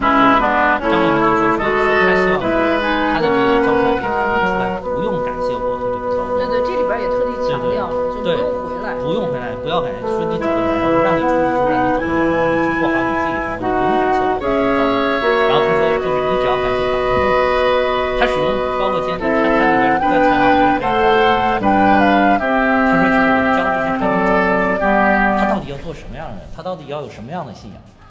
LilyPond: <<
  \new Staff \with { instrumentName = "flute" } { \time 4/4 \tempo 4 = 75 b'4 cis''4 dis''4 e''8 gis''8 | fis''2 dis''2~ | dis''1~ | dis''4 e''4 fis''4 gis''4~ |
gis''4 fis''4 e''2 | dis''1 | e''8 fis''8 g''4 fis''4 g''8 f''8 | e''2 d''2 | }
  \new Staff \with { instrumentName = "oboe" } { \time 4/4 e'8 d'8 cis'8 e'8 a'4 b'4 | cis''8 b'8 ais'4 b'2~ | b'1~ | b'1~ |
b'2 cis''2 | b'1 | a'4 b'4 c''4 b'4 | g'2 a'4 g'4 | }
  \new Staff \with { instrumentName = "clarinet" } { \time 4/4 cis'8 b8 e'4 fis'4 e'8 dis'8 | cis'4 fis'2.~ | fis'1~ | fis'4 e'4. dis'8 e'4~ |
e'4 fis'4 gis'4 fis'4~ | fis'1 | e'4 d'4 a'4 d'4 | c'2. b4 | }
  \new Staff \with { instrumentName = "bassoon" } { \time 4/4 gis4 a4 gis8 fis8 gis4 | ais4 gis8 fis8 b2~ | b1~ | b8 a8 gis8 e8 b4 e4 |
e'4 dis'4 cis'4 ais4 | b1 | c'4 b4 a4 g4 | c'2 fis4 g4 | }
>>